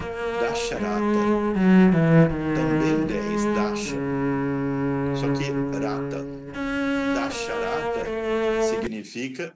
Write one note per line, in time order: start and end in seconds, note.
0.00 0.74 A#3
0.78 1.55 G#3
1.55 1.92 F#3
1.92 2.29 E3
2.29 3.06 D#3
3.10 3.85 G#3
3.85 6.54 C#3
6.54 7.30 C#4
7.30 8.05 A#3
8.05 8.82 A3